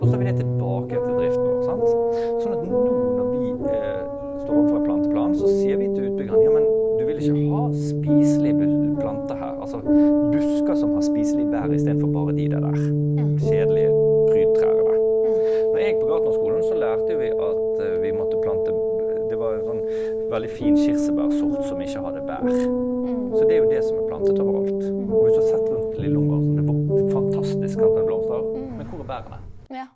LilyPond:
\new Staff \with { instrumentName = "tuba" } { \time 4/4 \tempo 4 = 67 b,4 b4 ais4 b4 | cis'4 d'4 g4 a4 | d4 d'4 cis'4 d'4~ | d'4 d2 a4~ |
a1~ | a2. d'4 | cis'4 b4 a4 g4 | a4 d4 g4 a4 | }